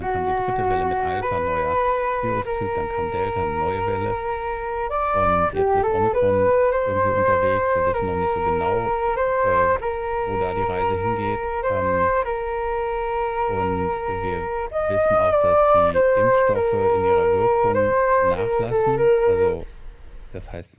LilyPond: \new Staff \with { instrumentName = "flute" } { \time 4/4 \tempo 4 = 98 fis'2 b'2 | ais'1 | d''4 g'8 a'8 b'4 c''4~ | c''4 ais'2 c''4 |
ais'2. c''4 | ais'1 | dis''4 d''4 c''4 ais'4~ | ais'4 c''4 ais'8 a'8 ais'4 | }